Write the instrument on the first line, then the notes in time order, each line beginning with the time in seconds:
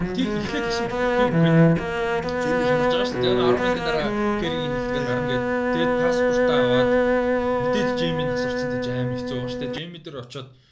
cello
0.00 F#3
0.23 G#3
0.47 A#3
0.90 B3
1.32 E3
1.78 A#3
2.23 B3
3.14 B2
3.57 B3
3.77 A#3
4.01 G#3
4.43 B3